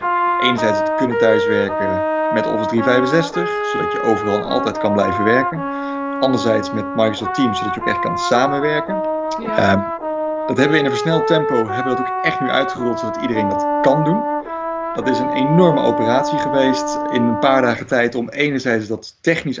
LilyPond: \new Staff \with { instrumentName = "trombone" } { \time 4/4 \tempo 4 = 108 f'4 dis'4 ais'4 dis'4~ | dis'4 cis'4 gis'2 | cis'8 dis'8 f'4 cis'2~ | cis'4 fis'4 f'4 fis'8 e'8 |
dis'4 e'4 dis'4 gis'4 | a'4 fis'2 e'4 | d'2 e'4 d'4~ | d'1 | }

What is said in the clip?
Enerzijds het kunnen thuiswerken met Office 365, zodat je overal en altijd kan blijven werken. Anderzijds met Microsoft Teams, zodat je ook echt kan samenwerken. Ja. Um, dat hebben we in een versneld tempo, hebben we dat ook echt nu uitgerold, zodat iedereen dat kan doen. Dat is een enorme operatie geweest in een paar dagen tijd om enerzijds dat technisch